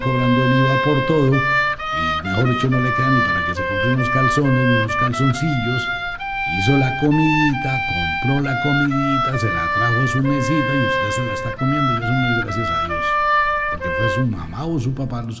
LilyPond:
\new Staff \with { instrumentName = "oboe" } { \time 4/4 \tempo 4 = 135 c''2. d''4 | dis''4 f''8 dis''8 d''2 | c''4 d''4 c''4 d''8 e''8 | f''2 g''2 |
a''4 g''2 f''4 | e''4 d''2 c''4~ | c''2 e''4 f''4 | e''4 d''2 c''4 | }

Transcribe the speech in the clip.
cobrando el IVA por todo y mejor dicho no le queda ni para que se compre unos calzones ni unos calzoncillos hizo la comidita, compró la comidita, se la trajo a su mesita y usted se la está comiendo y eso no es gracias a Dios, porque fue su mamá o su papá los